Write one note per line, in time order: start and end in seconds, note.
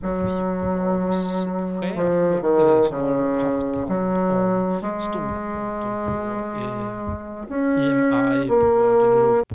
0.02 1.95 F#3
1.95 2.41 F3
2.41 2.90 D#3
2.90 3.87 C#3
3.88 4.81 F#3
4.81 7.47 G#3
7.49 8.45 C#4
8.48 9.44 A#3